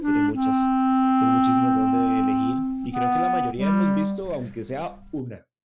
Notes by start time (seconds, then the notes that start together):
0.00 D4
0.32 C4
2.90 B3
3.55 G3